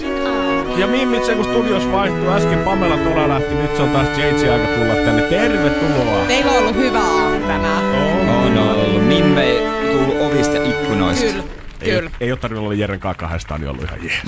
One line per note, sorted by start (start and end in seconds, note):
0.00 0.66 A#3
0.00 0.66 C#4
0.00 2.01 F#4
0.00 0.64 C#5
0.64 2.68 B3
0.64 1.34 B3
0.64 1.99 D#5
1.35 2.02 B2
2.01 2.68 E3
2.01 2.66 G#4
2.01 3.37 E5
2.66 3.35 C#3
2.66 3.36 E4
2.66 6.03 A4
3.36 4.72 D3
3.36 8.08 D4
3.36 6.04 F#5
4.73 5.41 D4
5.41 6.06 C#4
6.04 6.73 B3
6.04 6.73 B4
6.04 6.71 G5
6.72 7.40 A3
6.72 7.40 F#4
6.72 7.39 F#5
7.40 8.77 G3
7.40 8.07 B4
7.40 8.76 E5
8.09 8.75 C#4
8.09 11.46 A4
8.75 9.41 F#3
8.75 9.76 D4
8.75 9.42 D5
9.41 10.09 A3
9.41 10.09 E5
9.78 10.11 C#4
10.10 11.47 D3
10.10 10.79 D4
10.10 11.45 F#5
10.79 11.46 C#4